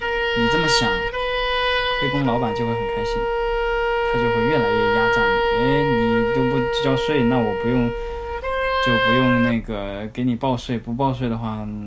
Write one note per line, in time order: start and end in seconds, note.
0.01 1.12 A#4
1.12 2.24 B4
2.25 8.41 A#4
8.42 9.52 C5